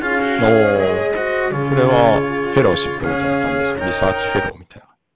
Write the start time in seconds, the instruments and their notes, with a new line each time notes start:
0.00 double bass C#4, cello F4, horn G#4, trumpet F5
0.21 cello F#4
0.39 cello G#4, horn C#5
0.77 double bass G#3, trumpet D#5
1.14 cello F#4, horn C5
1.50 double bass C#3, cello F4, horn G#4, trumpet C#5
3.02 double bass C#4, cello G#4, horn C#5, trumpet F5
3.77 double bass D#4, cello A#4, trumpet G5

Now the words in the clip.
おそれはフェローシップみたいな感じですか？リサーチフェローみたいな。